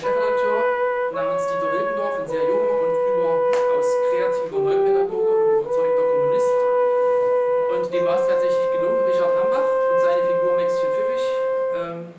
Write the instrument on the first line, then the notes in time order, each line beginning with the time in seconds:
horn
0.02 B4
1.13 C#5
2.28 B4
4.51 G4
5.08 A4
5.64 B4
7.91 C5